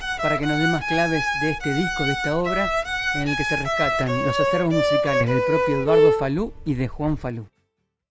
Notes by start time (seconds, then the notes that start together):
0.00 F#5
0.18 E5
0.43 F#5
0.81 G#5
1.60 F#5
2.45 E5
2.84 F#5
3.26 G#5
3.64 E5
4.06 C#5
4.70 D5
5.05 C#5
5.26 B4
5.85 A4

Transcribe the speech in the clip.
para que nos dé más claves de este disco, de esta obra, en el que se rescatan los acervos musicales del propio Eduardo Falú y de Juan Falú.